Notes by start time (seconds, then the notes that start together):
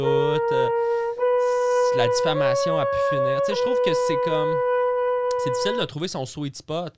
0.02 A#4
1.17 B4
2.34 C#5
3.50 B4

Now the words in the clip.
euh, la diffamation a pu finir. Tu sais, je trouve que c'est comme c'est difficile de trouver son sweet spot.